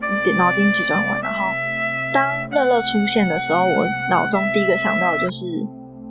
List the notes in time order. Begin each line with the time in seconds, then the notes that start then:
0.01 D5
1.22 E5
2.51 F#5
4.33 E5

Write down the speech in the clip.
《脑筋急转弯》。然后当乐乐出现的时候，我脑中第一个想到的就是